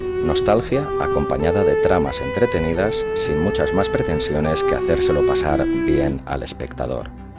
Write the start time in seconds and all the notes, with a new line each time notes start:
0.00 F#4
0.72 G4
1.39 A4
2.06 B4
2.74 A4
4.44 G4
4.76 F#4
5.49 E4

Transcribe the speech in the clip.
Nostalgia acompañada de tramas entretenidas sin muchas más pretensiones que hacérselo pasar bien al espectador.